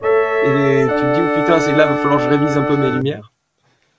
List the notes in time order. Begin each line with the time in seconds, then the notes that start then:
0.00 A3 A4 C#5 E5
0.87 D4 D5 F#5